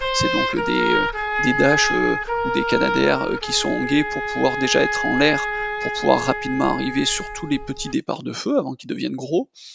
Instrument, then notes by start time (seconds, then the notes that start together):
oboe
0.00 C5
0.56 A#4
1.13 G#4
2.27 A#4
3.41 G#4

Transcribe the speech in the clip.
C'est donc des, euh, des Dash ou des Canadair qui sont en guet pour pouvoir déjà être en l'air, pour pouvoir rapidement arriver sur tous les petits départs de feu avant qu'ils deviennent gros,